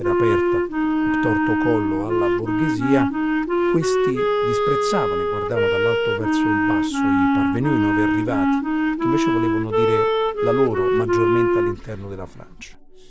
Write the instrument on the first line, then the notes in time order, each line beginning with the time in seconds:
clarinet
0.00 F4
0.68 D#4
2.06 F4
2.42 D#4
2.76 C#4
3.10 D#4
3.46 F4
3.78 F#4
4.13 G#4
5.52 A#4
6.20 D#4
6.89 C#4
7.61 D#4
8.26 C#4
8.61 D#4
8.96 E4
9.69 A4
10.34 G#4
10.71 F#4
11.05 F4